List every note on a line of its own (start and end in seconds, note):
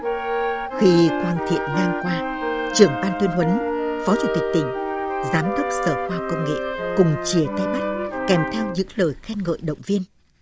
0.00 0.67 A#3
0.00 0.69 A#4
0.00 0.69 C#5
0.00 0.69 G5
0.69 1.03 C4
0.69 1.03 D#4
0.69 1.35 C5
0.69 1.35 G#5
1.03 1.35 D4
1.03 1.35 F4
1.35 1.69 D#4
1.35 1.68 G4
1.35 2.02 A#4
1.35 2.70 G5
1.68 2.03 D4
1.68 2.02 F4
2.03 2.37 C4
2.03 3.39 D#4
2.03 3.39 C5
2.40 2.72 A#3
2.70 3.38 G#3
2.70 3.71 F5
3.38 4.06 A#3
3.38 4.06 D4
3.38 5.08 A#4
3.75 4.73 D#5
4.06 4.74 D#3
4.06 6.74 G4
4.73 5.41 D#4
4.73 5.41 G5
5.08 5.42 C5
5.41 6.09 B3
5.41 6.09 D5
5.41 6.08 F5
6.08 6.77 C4
6.08 7.43 C5
6.08 6.42 D#5
6.42 6.75 D5
6.74 7.43 F3
6.74 7.05 G#4
6.74 7.44 D#5
7.05 7.39 F4
7.43 8.11 G3
7.43 7.77 D4
7.43 8.10 B4
7.43 8.11 D5
7.77 7.94 D#4
7.94 8.08 F4
8.08 8.79 C3
8.08 8.75 D#4
8.08 8.77 G4
8.08 8.79 C5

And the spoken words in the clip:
Khi Quang Thiện ngang qua, trưởng ban tuyên huấn, phó chủ tịch tỉnh, giám đốc sở khoa học công nghệ cùng chìa tay bắt kèm theo những lời khen ngợi động viên.